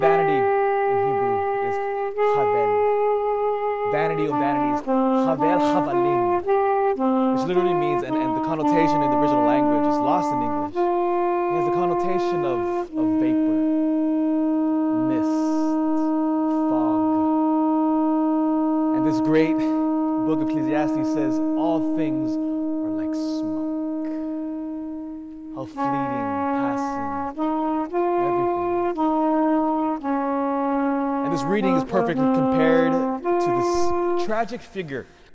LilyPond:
\new Staff \with { instrumentName = "saxophone" } { \time 4/4 \tempo 4 = 56 g'2 gis'2 | d'8 c'8 d'8 f'8 g'8 c'8 f'8 dis'8 | d'2 f'2 | dis'1~ |
dis'1~ | dis'1 | cis'4. dis'8 f'4 dis'4 | cis'4. c'16 ais16 c'4 f'4 | }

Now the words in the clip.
vanity in Hebrew is havel. Vanity of vanities, havel havalim, which literally means, and, and the connotation in the original language is lost in English. It has the connotation of, of vapor, mist, fog. And this great book of Ecclesiastes says, All things are like smoke. How fleeting, passing everything is. And this reading is perfectly compared to this tragic figure